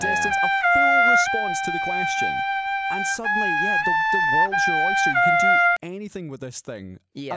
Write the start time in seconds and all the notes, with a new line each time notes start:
0.00 G#5
0.31 G5
0.62 F5
1.25 G5
3.23 G#5
3.83 A5
4.51 G5
5.13 F5